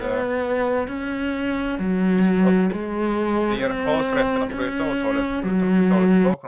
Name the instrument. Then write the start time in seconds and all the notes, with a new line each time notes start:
cello
0.00 B3
0.88 C#4
1.79 F#3
2.72 G#3
3.58 C4
4.52 C#4
5.43 F#3